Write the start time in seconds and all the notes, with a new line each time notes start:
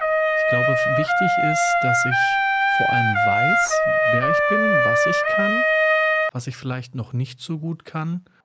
0.00 D#5
1.07 F5
2.11 G5
3.14 F5
3.69 D#5
4.21 D5
5.24 D#5